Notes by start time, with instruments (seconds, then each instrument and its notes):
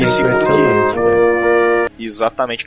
0.00 tuba F#3, trombone D#4, horn F#4, trumpet A#4
0.45 tuba G#3, trumpet C5
0.92 tuba A#3, horn F4, trumpet D5
0.98 trombone A#3
1.41 trombone A#4